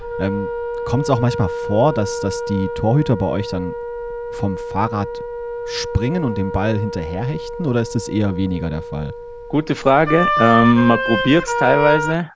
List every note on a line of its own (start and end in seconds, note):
0.00 10.00 A#4
10.06 10.75 D5
10.75 11.46 C5
11.46 12.15 A#4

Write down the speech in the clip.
Ähm, Kommt es auch manchmal vor, dass, dass die Torhüter bei euch dann vom Fahrrad springen und den Ball hinterherhechten oder ist das eher weniger der Fall? Gute Frage. Ähm, man probiert es teilweise.